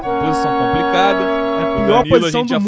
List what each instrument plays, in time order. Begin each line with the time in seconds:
0.00 bassoon A#3, clarinet C#4, oboe C#5, flute F#5
1.04 flute E5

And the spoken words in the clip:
Uma posição complicada. É a O pior Danilo, a posição gente do já mundo.